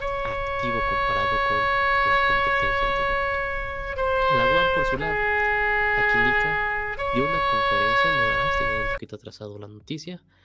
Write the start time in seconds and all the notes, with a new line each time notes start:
0.00 C#5
3.96 C5
5.00 G#4
6.98 C#5